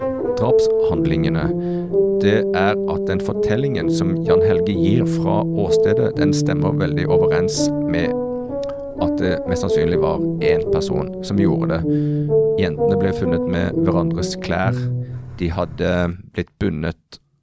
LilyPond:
\new Staff \with { instrumentName = "tuba" } { \time 4/4 \tempo 4 = 127 c'8 b8 a4 e4 f4 | g2. gis4 | e4 a4 e2 | a4 d2 a4 |
d'4 b4 cis'4 d'8 cis'8 | b8 a8 g8 e8 a8 g8 fis4 | e4 d4 a4 ais4 | b4 e4 fis4 b,4 | }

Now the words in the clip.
drapshandlingene, det er at den fortellingen som Jan Helge gir fra åstedet, den stemmer veldig overens med at det mest sannsynlig var én person som gjorde det. Jentene ble funnet med hverandres klær. De hadde blitt bundet